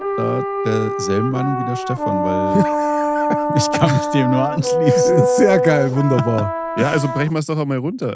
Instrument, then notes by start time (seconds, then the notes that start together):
trombone
0.00 G4
1.33 F#4
1.97 D4
4.60 B3
5.95 E4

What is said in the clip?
da derselben Meinung wie der Stefan, weil ich kann mich dem nur anschließen. Sehr geil, wunderbar. ja, also brechen wir es doch einmal runter.